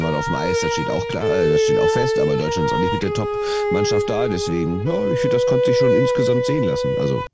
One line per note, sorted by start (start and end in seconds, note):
0.00 1.19 A#4
1.20 2.42 A4
2.42 3.02 A#4
3.03 4.85 G#4
4.85 7.27 B4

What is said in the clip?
waren auf dem Eis, das steht auch klar, äh, das steht auch fest, aber Deutschland ist auch nicht mit der Top-Mannschaft da, deswegen, ja, ich finde, das konnte sich schon insgesamt sehen lassen. Also